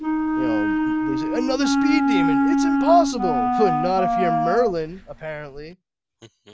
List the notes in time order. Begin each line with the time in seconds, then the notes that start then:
0.00 D#4
1.57 C#4
3.14 B3
3.93 A#3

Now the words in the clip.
you know, they say another speed demon. It's impossible, but not if you're Merlin, apparently.